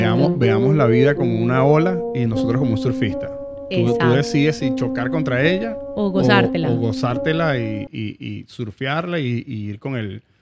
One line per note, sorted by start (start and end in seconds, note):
0.00 0.38 F3
0.41 0.76 G3
0.76 1.15 A3
1.16 1.52 F3
1.52 2.29 A#3
2.33 3.09 C4
3.09 3.85 C#4
3.85 4.60 A#3
4.60 5.37 C4
5.41 6.13 C#4
6.13 7.09 C4
7.12 7.87 C#4